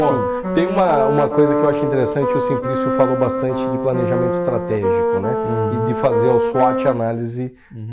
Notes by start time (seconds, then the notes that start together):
0.00 B3
0.42 F#3
0.86 A3
1.28 D3
2.19 B3
2.61 C4
3.46 C3
3.92 F3
4.81 A#3
5.21 A3
6.09 A#3
6.52 C4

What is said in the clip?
Bom, tem uma, uma coisa que eu acho interessante, o Simplício falou bastante de planejamento estratégico, né? Uhum. E de fazer a SWOT análise uhum.